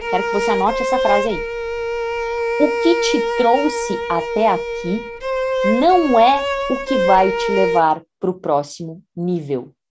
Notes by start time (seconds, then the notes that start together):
0.00 A#4
0.67 C5
1.28 A#4
5.20 C5
5.89 C#5
6.86 C5
7.16 A#4